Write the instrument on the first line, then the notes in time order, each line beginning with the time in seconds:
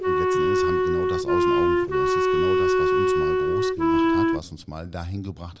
clarinet
0.00 F#4
1.24 F4
1.88 F#4
3.76 E4